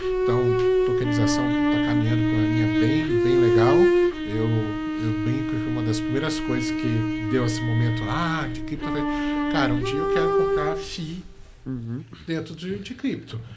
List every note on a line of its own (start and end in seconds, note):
0.00 1.03 F#4
1.03 2.05 D4
2.05 3.08 D#4
3.08 4.11 F4
4.12 8.78 D#4
8.81 9.81 D4
9.81 10.84 G4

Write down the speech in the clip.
Então, tokenização está caminhando por uma linha bem, bem legal. Eu, eu brinco que uma das primeiras coisas que deu esse momento, ah, de cripto, eu falei, cara, um dia eu quero comprar FII dentro de, de cripto.